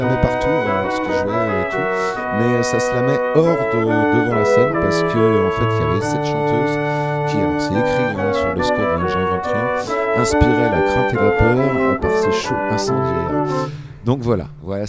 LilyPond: <<
  \new Staff \with { instrumentName = "trumpet" } { \time 4/4 \tempo 4 = 140 fis''2. e''4~ | e''4 dis''2. | e''4 fis''4 e''4 d''4 | cis''2 fis''2~ |
fis''2 g''4 fis''8 e''8 | d''4 cis''4 d''4 e''4 | fis''4 g''4 f''4 e''4 | d''8 c''8 b'4 a'2 | }
  \new Staff \with { instrumentName = "horn" } { \time 4/4 b'1 | ais'4 b'2. | a'2 b'4 gis'4 | a'1~ |
a'2 b'4 cis''4 | fis'8 b'8 ais'4 b'4 a'4~ | a'4 b'4 a'4 g'4 | a'4 g'2 fis'4 | }
  \new Staff \with { instrumentName = "trombone" } { \time 4/4 dis'4. e'8 fis'8 dis'8 e'8 gis'8 | fis'1 | e'4 d'4 b4 e'4~ | e'2 d'2~ |
d'2. cis'4 | d'8 e'8 fis'2 e'4 | d'2 c'8 d'8 e'8 c'8 | a4 d'4 e'4 d'8 c'8 | }
  \new Staff \with { instrumentName = "tuba" } { \time 4/4 b,4 b8 cis'8 dis'8 b8 cis'4 | fis4 b2. | cis'4 d'4 gis4 e4 | a4 a,4 d2~ |
d4 d'4 b4 ais4 | b4 fis4 b4 cis'4 | d'4 g4 a8 b8 c'4 | fis4 g4 c4 d4 | }
>>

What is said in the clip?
la met partout euh, lorsqu'ils jouaient et tout, mais euh, ça se la met hors de devant la scène parce que en fait il y avait sept chanteuses qui, alors c'est écrit hein, sur le scud, hein, j'invente rien, inspiraient la crainte et la peur par ces chauds incendiaires. Donc voilà, voilà